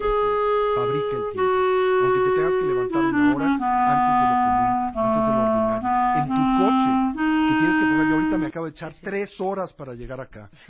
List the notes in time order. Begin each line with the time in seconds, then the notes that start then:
0.00 G#4
1.34 F#4
2.89 E4
3.12 D4
3.36 C#4
3.58 B3
4.93 A3
5.81 B3
6.26 C4
7.14 D#4